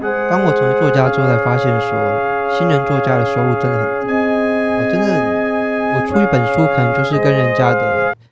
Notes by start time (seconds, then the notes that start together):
0.00 G#3 G#4 C5 F#5
1.02 C#4 C#5 F5
4.06 C4 D#5 G#5
6.08 C#4 C#5 F5
7.11 G#3 C5 D#5
7.64 F5